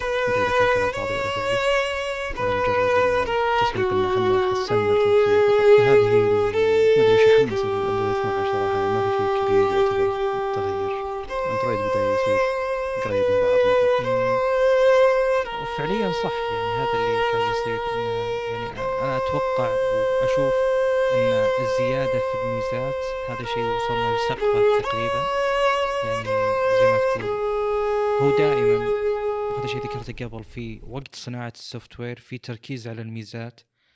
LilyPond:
\new Staff \with { instrumentName = "violin" } { \time 4/4 \tempo 4 = 64 b'4 cis''4. b'4 ais'8 | fis'4 gis'2 a'4 | g'1 | c''2 b'4 c''4~ |
c''8 ais'2.~ ais'8 | c''1~ | c''4 ais'4 gis'8 cis''4. | c''4 gis'2. | }